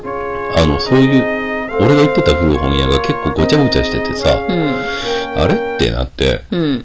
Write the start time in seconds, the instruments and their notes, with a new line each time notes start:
0.00 tuba C#4, trombone F4, horn G#4, trumpet C#5
0.84 tuba C4, trombone D#4, trumpet D#5
1.68 tuba A3, trombone C4, horn C5, trumpet F5
2.52 tuba A#3, trombone F4, horn A#4, trumpet C#5
3.35 tuba C4, trombone D#4, trumpet D#5
3.77 horn G#4
4.16 tuba C#4, trombone C#4, trumpet F5
4.63 trombone C4
4.83 trombone C#4
5.02 tuba A#3, horn A#4, trumpet G5